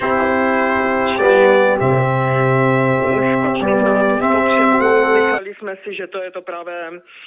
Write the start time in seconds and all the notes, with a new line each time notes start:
0.00 C4 E4 G4 C5
1.17 G3 B3 D5
1.79 C3 C4 E5
3.04 C4
3.60 G3 B3 D5
4.20 C4 E5
4.79 A3 A4 F#5